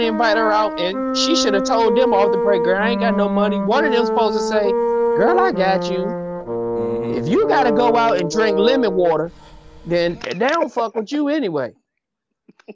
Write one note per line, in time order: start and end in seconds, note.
0.00 0.91 D#4
0.91 1.83 C4
1.83 2.75 A#3
2.77 3.70 G3
3.70 4.62 A3
4.62 5.51 A#3
5.51 6.43 F3
6.44 7.37 A#2
7.39 8.30 D3
8.30 9.23 D#3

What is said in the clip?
to invite her out? And she should have told them off the break, girl, I ain't got no money. One of them supposed to say, girl, I got you. Mhm. If you gotta go out and drink lemon water, then they don't fuck with you anyway.